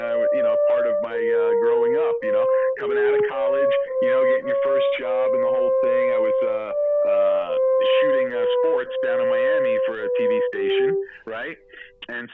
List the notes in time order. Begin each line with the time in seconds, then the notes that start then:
0.00 D5
1.10 A#4
2.20 C5
2.77 G#4
3.30 C#5
3.86 C5
4.41 C#5
4.99 C5
6.66 D5
7.46 C5
8.29 B4
8.85 C5
9.98 B4
10.53 G4